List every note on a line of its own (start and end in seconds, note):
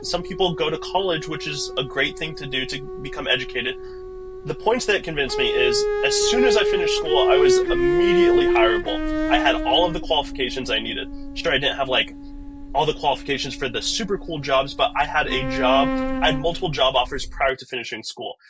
0.00 5.28 F#4
5.28 7.04 G#4
7.06 7.65 F#4
7.65 8.83 F4
8.85 10.01 D#4
10.01 15.27 C#4
15.27 16.44 C4